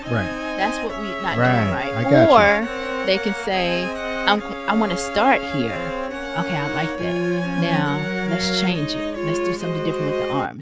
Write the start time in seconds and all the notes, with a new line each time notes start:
0.00 C4 D#4 D#5 G#5
0.88 C#4 G#4 C#5 E5
1.80 F5
2.61 C4 A#4 F#5
3.08 A#3
3.51 C4 G#4 D#5 G#5
3.94 F#5
4.39 C#4 C#5 F5
5.70 C4
6.09 A#3 C#4 F#5
6.55 D#4
6.98 F3 F4 G#5
7.43 C#4
7.84 F#3 A#4 F#5
8.28 F5
8.74 G#3 D#4 D#5
9.14 F4 C#5
9.59 F#4 C5 D#5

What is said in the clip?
Right. That's what we not Right, doing right. I got you. or they can say, I'm, I want to start here. Okay, I like that. Now let's change it. Let's do something different with the arm.